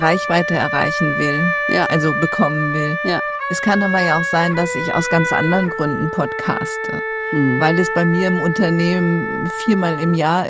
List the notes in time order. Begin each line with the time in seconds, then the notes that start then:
0.00 D5
3.40 C#5
4.53 B4
5.67 A4